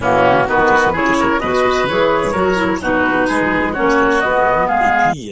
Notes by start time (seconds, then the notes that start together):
0.00 E3 A#3 C#4 F#4
0.47 D#3 B3 F#4 B4
0.92 C#3 E4 G#4 C#5
1.19 A#4
1.38 B2 F#4 B4 D#5
1.88 E3 G#4 C#5
2.31 F#3 F#4 A#4
2.56 E4
2.80 B2 D#4 F#4 B4
3.28 G#3 G#4
3.72 A#3 C#4 F#4 C#5
4.20 B3 D#5
4.67 G#3 G#4 F5